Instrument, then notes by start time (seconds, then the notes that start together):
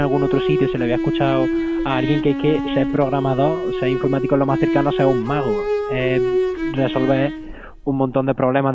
viola
0.00 F#4
0.76 E4
1.88 D#4
2.23 C#4
3.02 F#4
4.48 E4
4.85 F#4
5.26 G#4
5.99 F#4
6.56 E4
6.75 D#4